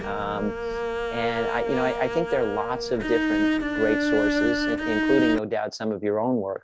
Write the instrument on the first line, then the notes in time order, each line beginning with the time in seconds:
cello
0.00 A#3
3.01 D#4
3.60 D4
4.78 D#4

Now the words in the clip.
Um, and I, you know, I, I, think there are lots of different great sources, including, no doubt, some of your own work.